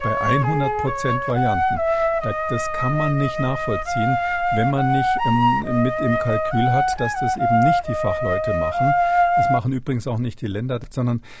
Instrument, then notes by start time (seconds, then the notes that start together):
flute
0.00 C#5
0.43 G#4
0.87 C#5
1.33 F#5
1.76 E5
2.20 D#5
3.85 F5
4.75 F#5
5.18 A#5
5.63 D#5
6.51 F#5
6.97 G#5
7.14 F#5
7.38 F5
7.83 D#5
8.71 F5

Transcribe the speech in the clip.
Bei 100 Prozent Varianten. das kann man nicht nachvollziehen, wenn man nicht ähm, mit im Kalkül hat, dass das eben nicht die Fachleute machen. Es machen übrigens auch nicht die Länder, sondern